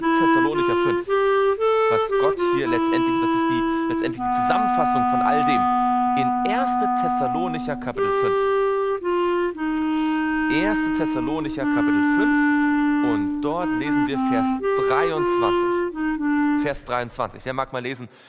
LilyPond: \new Staff \with { instrumentName = "clarinet" } { \time 4/4 \tempo 4 = 115 e'4 f'4 g'4 a'4 | g'8 f'8 e'2. | b1~ | b2.~ b16 g'8.~ |
g'4~ g'16 f'4 dis'4.~ dis'16~ | dis'2~ dis'16 d'4.~ d'16~ | d'2 dis'8 d'8 c'4 | g'4 f'4. dis'8 d'4 | }